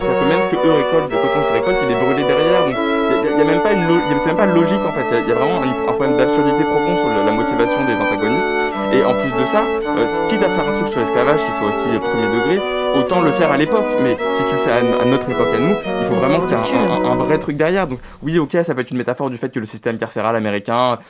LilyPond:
<<
  \new Staff \with { instrumentName = "violin" } { \time 4/4 \tempo 4 = 110 cis''4 d''4 e''4 fis''8 e''8 | d''4 e''4 fis''2 | e''2. fis''4~ | fis''2 g''4 fis''4 |
e''2 fis''2 | e''2 fis''4 d''4 | cis''4 b'4 e''4 dis''4 | e''4 dis''8 cis''8 b'2 | }
  \new Staff \with { instrumentName = "horn" } { \time 4/4 ais'4 b'4 cis''2 | b'4 a'2 b'4~ | b'4 a'2.~ | a'2 b'4 fis'4 |
b'4 a'2.~ | a'4. g'8 fis'2~ | fis'8 e'8 dis'4 fis'2 | gis'4 fis'4. f'8 fis'4 | }
  \new Staff \with { instrumentName = "saxophone" } { \time 4/4 fis'2 g'4 fis'4~ | fis'4 e'4 d'2~ | d'2 cis'4 d'4~ | d'1~ |
d'4 cis'4 d'2 | cis'2. b4 | ais4 b4 cis'4 b4~ | b4 ais4 b8 cis'8 dis'4 | }
  \new Staff \with { instrumentName = "bassoon" } { \time 4/4 fis4 b4 ais2 | b4 cis'4 d'4 b4 | g4 a2 d4~ | d4 d'8 cis'8 b4 a4 |
g4 a4 d8 e8 fis8 g8 | a2 ais4 b4 | fis4 gis4 ais4 b4 | e4 fis4 gis4 fis4 | }
>>